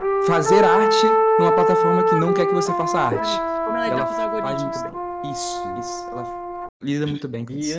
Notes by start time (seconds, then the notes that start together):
0.00 G4
0.44 A4
2.23 G4
2.67 F4
3.13 E4
4.92 F4